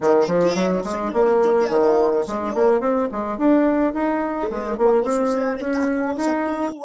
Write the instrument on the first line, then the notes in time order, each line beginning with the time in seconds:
bassoon
0.00 D#3
0.27 F3
0.54 F#3
0.84 G#3
1.13 A#3
1.68 D#3
2.27 G#3
2.54 A#3
2.80 C4
3.11 G#3
3.38 D4
3.93 D#4
4.49 G#3
4.77 A#3
5.03 C4
5.59 C#4
6.16 D#4